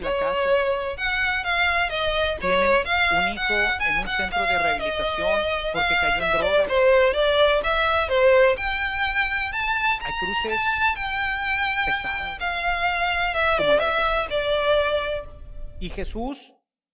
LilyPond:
\new Staff \with { instrumentName = "violin" } { \time 4/4 \tempo 4 = 126 cis''2 fis''4 f''4 | dis''4 cis''4 f''4 fis''4 | gis''8 fis''8 f''4 dis''2 | f''4 e''8 d''8 c''4 d''4 |
e''4 c''4 g''2 | a''4 ais''4 a''4 g''4~ | g''2 f''2 | e''8 d''8 e''4 d''2 | }